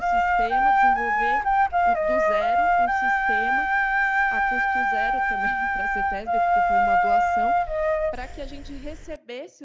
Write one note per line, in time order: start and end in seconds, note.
0.00 0.48 F5
0.49 0.94 G5
0.94 1.42 G#5
1.44 1.68 G5
1.71 1.94 F5
1.94 2.40 D#5
2.40 2.86 F5
2.86 6.22 G5
6.25 7.67 F5
7.67 8.15 D#5